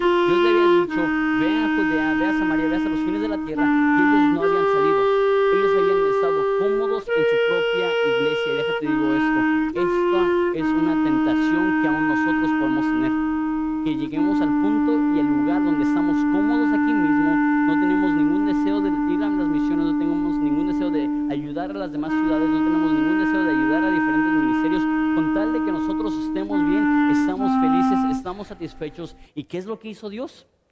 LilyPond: \new Staff \with { instrumentName = "clarinet" } { \time 4/4 \tempo 4 = 68 f'4 dis'2. | d'4 g'2. | ais'2 dis'4 f'4 | dis'1 |
d'1~ | d'1~ | d'4 dis'2.~ | dis'2 d'4 c'4 | }